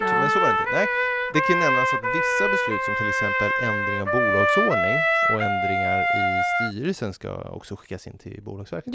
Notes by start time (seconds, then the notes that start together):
0.00 A4
0.65 B4
1.34 C5
2.02 B4
2.70 C5
4.05 D5
4.70 E5
5.39 F5